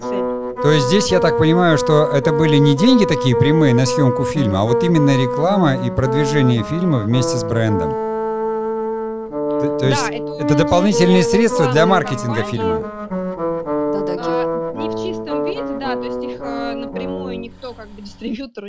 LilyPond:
\new Staff \with { instrumentName = "bassoon" } { \time 4/4 \tempo 4 = 110 b,4 b4 ais4 b4 | ais4 b4 ais4 b4 | fis8 ais8 b4 fis4 a4 | gis4 e4 a2~ |
a4 d2 d'4 | ais4 b8 a8 gis4 a8 gis8 | fis8 e8 d4 e4 a,4 | d8 cis8 b,4 cis4 fis,4 | }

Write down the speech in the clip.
цель. То есть здесь я так понимаю, что это были не деньги такие прямые на съемку фильма, а вот именно реклама и продвижение фильма вместе с брендом. То, то есть это, это дополнительные средства для маркетинга компании. фильма. Да, да, Кир. А, не в чистом виде, да, то есть их а, напрямую никто как бы дистрибьютору